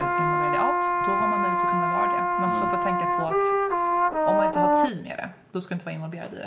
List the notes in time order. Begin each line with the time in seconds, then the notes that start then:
0.00 F4
3.30 G4
3.70 F4
4.12 D#4
4.53 D4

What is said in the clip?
involverade- i allt. Då har man möjlighet att kunna vara det. Men också få tänka på att om man inte har tid med det, då ska man inte vara involverad i det